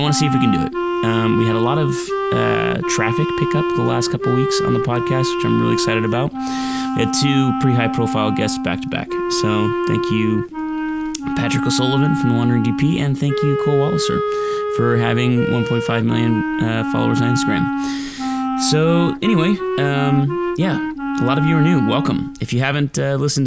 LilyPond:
\new Staff \with { instrumentName = "clarinet" } { \time 4/4 \tempo 4 = 86 c'4 f'2 g'4 | f'2 g'4 f'4~ | f'4 c'2.~ | c'4 f'2 dis'4 |
cis'2. gis'4~ | gis'2 ais'4 dis'4 | cis'2 c'4 cis'8 f'8 | fis'8 c'8 f'8 dis'8 cis'2 | }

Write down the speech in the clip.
want to see if we can do it. Um, we had a lot of uh, traffic pickup the last couple weeks on the podcast, which I'm really excited about. We had two pretty high profile guests back to back. So thank you, Patrick O'Sullivan from the Wandering DP, and thank you, Cole Walliser, for having 1.5 million uh, followers on Instagram. So anyway, um, yeah, a lot of you are new. Welcome. If you haven't uh, listened